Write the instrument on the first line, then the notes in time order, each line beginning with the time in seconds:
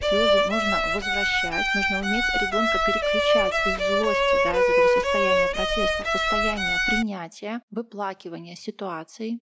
violin
0.01 D5
0.50 E5
1.01 F#5
1.51 G5
2.03 F#5
2.51 E5
3.02 D5
3.51 E5
3.79 D5
4.03 C#5
4.52 B4
5.03 C#5
5.53 D#5
6.04 E5
6.56 F#5